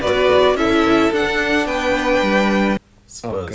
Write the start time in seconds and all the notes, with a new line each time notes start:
0.00 B3 F#4 B4 D5
0.54 C#4 E4 A4 E5
1.11 D4 F#5
1.65 B3 B4 G5
2.21 G3